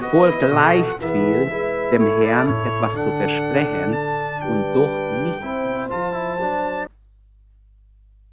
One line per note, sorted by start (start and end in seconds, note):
0.00 0.49 B3
0.00 0.25 F#4
0.00 0.49 B4
0.00 0.87 D#5
0.25 0.49 E4
0.49 0.99 B2
0.49 0.98 F#4
0.49 0.98 A4
0.87 1.00 F#5
0.99 1.48 E3
0.99 1.50 B3
0.99 1.49 G#4
0.99 1.98 E5
1.49 1.95 G#3
1.49 2.95 E4
1.49 1.96 B4
1.95 2.44 A3
1.95 4.42 A4
1.95 2.23 C#5
2.23 2.46 D5
2.46 2.93 A2
2.46 2.95 C#5
2.93 4.40 D3
2.93 5.41 D4
2.93 3.92 F#5
3.92 4.41 A5
4.41 5.41 G3
4.41 5.41 B4
4.41 5.88 G5
5.42 5.91 C4
5.42 5.89 E4
5.42 6.87 C5
5.89 6.39 F3
5.89 6.12 F4
5.89 6.87 A5
6.12 6.37 E4
6.39 6.87 F#3
6.39 6.87 D4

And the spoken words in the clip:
Volk leicht fiel, dem Herrn etwas zu versprechen und doch nicht treu zu sein.